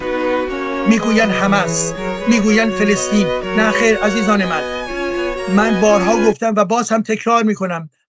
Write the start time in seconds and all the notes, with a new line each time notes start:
0.00 B3 D#4 F#4 B4
0.47 A#3 C#4 C#5
0.96 G#3 G#4 B4 D#5
1.22 F#3
1.45 E3 C#5
1.96 F#3 A#4
2.19 G#3 B4
2.43 A#3 F#4 C#5
2.69 F#3
2.92 B3 D#5
3.17 B4
3.41 F#3 A#4 C#5
3.63 G#3 B4
3.87 A#3 C#5 F#5
4.38 B3 D#5 G#5
4.86 C#4 F4 C#5
5.15 B3
5.34 A#3 F#4 A#5
5.60 B3 D#5 G#5
5.82 C#4 F4 C#5
6.08 B4